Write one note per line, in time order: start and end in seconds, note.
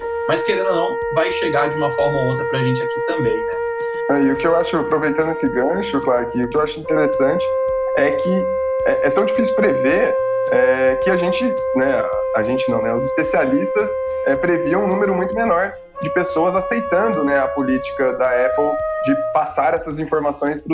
0.00 6.81 A#4
6.84 15.94 C5
15.94 18.22 C#5
18.23 19.37 D#5